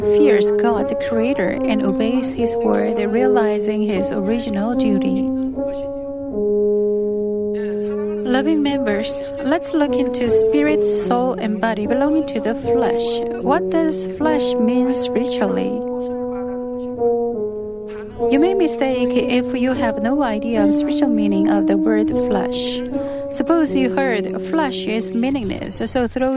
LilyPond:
\new Staff \with { instrumentName = "tuba" } { \time 4/4 \tempo 4 = 76 gis4 cis'4 c'4 ais4 | gis4 cis'4 c'4 cis'4 | gis2. cis'4~ | cis'8 b8 a8 gis8 fis4 cis'4 |
ais4 fis4 b2~ | b4. ais8 gis4 ais4 | b4 cis'4 d'4 dis'4 | b4 cis'4 fis2 | }